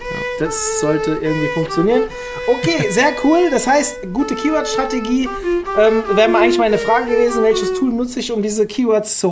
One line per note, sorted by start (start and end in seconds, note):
0.00 0.42 B4
0.44 1.24 A4
1.24 1.66 B4
1.68 1.89 G4
1.90 2.10 A4
2.10 4.18 B4
4.18 5.22 A4
5.25 5.42 G4
5.42 5.63 F4
5.65 5.85 G4
5.85 6.05 A4
6.05 6.24 G4
6.24 6.65 F4
6.68 7.08 A#4
7.08 7.28 A4
7.28 7.49 G4
7.50 7.91 F#4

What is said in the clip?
Ja. Das sollte irgendwie funktionieren. Okay, sehr cool. Das heißt, gute Keyword-Strategie. Ähm, Wäre mal eigentlich meine Frage gewesen, welches Tool nutze ich, um diese Keywords zu